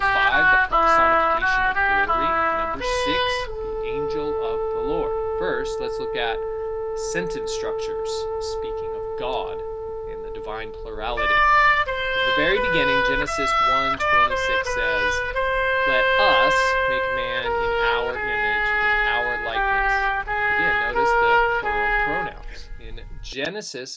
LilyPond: \new Staff \with { instrumentName = "oboe" } { \time 4/4 \tempo 4 = 86 g'8 fis'8 e'4 fis'8 g'8 e'4 | b'4 a'2.~ | a'1~ | a'1 |
d''4 c''4 b'4 e''4 | d''8 c''8 b'4 c''2~ | c''4 ais'4 gis'2 | g'4 gis'4 ais'4 gis'4 | }